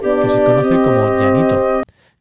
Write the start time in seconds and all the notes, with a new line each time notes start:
0.00 B3 D4 G4 D5
0.62 C4 D#5